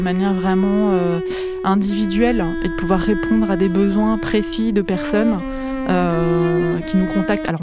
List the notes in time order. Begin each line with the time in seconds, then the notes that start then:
0.00 F#4
1.88 E4
4.92 D4
5.38 C4
6.10 F4
6.80 D#4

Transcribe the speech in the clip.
manière vraiment euh, individuelle et de pouvoir répondre à des besoins précis de personnes euh, qui nous contactent. Alors